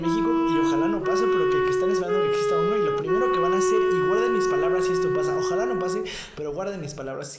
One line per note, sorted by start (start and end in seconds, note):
0.00 1.00 E4
1.00 2.02 F#4
2.04 3.04 G#4
3.04 6.09 F#4